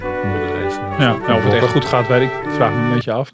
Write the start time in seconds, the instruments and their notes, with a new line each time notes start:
0.00 tuba B3, cello D4, saxophone F#4, trumpet B4
0.31 tuba A3
0.59 tuba G3, saxophone G4
0.90 cello E4, trumpet C#5
1.18 tuba F#3, cello F#4, saxophone A4, trumpet D5
1.81 tuba C#3, cello G4, trumpet E5
2.43 tuba D3, cello F#4, trumpet D5